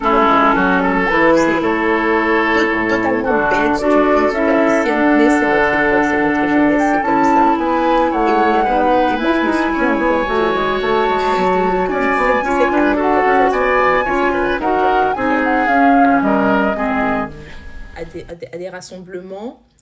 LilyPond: <<
  \new Staff \with { instrumentName = "flute" } { \time 4/4 \tempo 4 = 111 a'2 b'4 cis''4~ | cis''2 a'4 d''4 | e''4 fis''2.~ | fis''8 g''8 a''4 gis''4 fis''4~ |
fis''4 gis''2. | a''2 gis''2 | fis''4 gis''2 fis''4 | gis''8 fis''8 f''4 dis''2 | }
  \new Staff \with { instrumentName = "oboe" } { \time 4/4 e'4 fis'8 a'4 gis'8 a'4~ | a'2 fis'4 a'4~ | a'1~ | a'2 b'4 cis''4 |
b'2 cis''2~ | cis''2 d''4 cis''8 b'8 | a'4 d''4 cis''8 b'8 ais'4 | gis'2 ais'4 gis'4 | }
  \new Staff \with { instrumentName = "clarinet" } { \time 4/4 cis'2 e'2~ | e'2 d'4 fis'4 | e'4 d'2.~ | d'4 e'2. |
dis'4 e'2 fis'4~ | fis'2. f'4 | fis'2 f'4 fis'4 | dis'4 cis'2 c'4 | }
  \new Staff \with { instrumentName = "bassoon" } { \time 4/4 a8 gis8 fis4 e4 a4~ | a4 a,4 d4 d'4 | cis'4 d'4 d2 | d'4 cis'4 b4 a4 |
b4 e'8 dis'8 cis'8 b8 a8 gis8 | a8 gis8 fis4 cis'8 b8 cis'8 d'8~ | d'8 cis'8 b4 cis'4 dis'4 | c'4 cis'4 g4 gis4 | }
>>